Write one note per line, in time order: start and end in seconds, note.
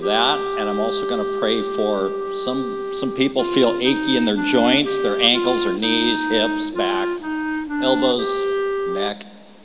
0.00 3.36 G4
3.36 3.83 F4
3.83 4.31 D#4
4.33 4.81 D4
4.82 5.30 G4
5.31 5.79 F4
5.79 6.72 D#4
6.72 7.19 F4
7.19 7.66 D#4
7.66 8.14 D4
8.15 9.11 G4